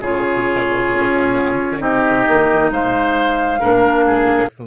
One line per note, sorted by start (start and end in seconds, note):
0.00 0.90 C#3
0.00 1.78 F4
0.00 1.79 G#4
0.00 1.81 C#5
0.92 1.80 C#4
1.78 2.25 C4
1.78 3.57 D#4
1.78 2.70 G4
1.78 2.70 D#5
2.27 2.70 A#3
2.70 3.60 G#3
2.70 3.59 C5
2.70 4.49 F5
3.59 4.49 A#3
3.59 4.49 D4
3.59 4.04 A#4
4.05 4.49 G#4